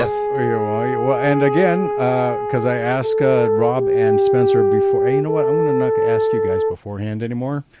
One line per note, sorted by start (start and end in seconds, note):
0.00 3.00 G#4
3.00 3.75 A4
3.75 5.25 G4
5.25 6.75 A4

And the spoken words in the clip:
Yes. Yeah, well, yeah, well, and again, because I asked uh, Rob and Spencer before. Hey, you know what? I'm going to not ask you guys beforehand anymore.